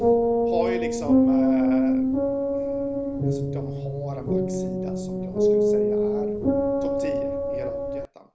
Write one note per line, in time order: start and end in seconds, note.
0.00 1.07 A#3
1.07 2.13 C4
2.13 3.19 C#4
3.19 4.27 C#3
4.28 5.34 F#3
5.34 6.41 G#3
6.44 8.05 C#4